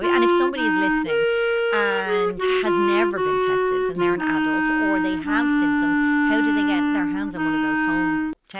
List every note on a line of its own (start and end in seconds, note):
0.01 0.53 F4
0.54 1.05 D#4
1.05 2.05 A#4
2.05 2.31 G#4
2.37 2.63 F#4
2.63 3.13 F4
3.13 3.91 F#4
3.95 4.17 F4
4.17 5.21 D#4
5.23 7.32 D4
7.34 8.33 D#4